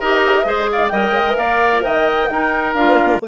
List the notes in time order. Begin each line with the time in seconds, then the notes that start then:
0.00 D#4 G4 A#4 D#5
0.44 G#3 G#4 C5
0.72 D5 F5
0.88 G3 A#4 D#5 G5
1.12 G#3
1.35 A#3 D5 F5
1.83 D#3 D#5 G5
2.30 D#4 A#4
2.73 D4 F4 F5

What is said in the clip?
una weá que ocupo como dos días al mes. Bueno,